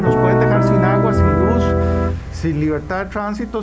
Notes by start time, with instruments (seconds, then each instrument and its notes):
0.00 tuba B2, trombone A3, horn D#4, trumpet F#4
0.54 trombone G3, trumpet E4
1.11 tuba E2, horn B3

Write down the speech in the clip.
nos pueden dejar sin agua, sin luz, sin libertad de tránsito,